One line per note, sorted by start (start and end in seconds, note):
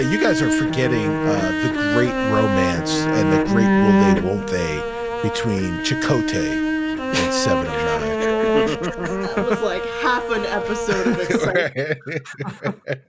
0.00 0.69 D#4
0.69 1.39 D#3
1.40 1.74 D#4
1.74 2.05 D4
2.05 2.75 C4
2.76 3.46 D#3
3.46 4.16 G3
4.19 5.59 A#3
5.59 6.97 D#4
6.97 7.65 C4
7.65 7.99 A#3
7.99 8.69 A3
8.69 11.48 A#3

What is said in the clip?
You guys are forgetting uh, the great romance and the great will they, won't they between Chakotay and Seven of Nine. that was like half an episode of excitement.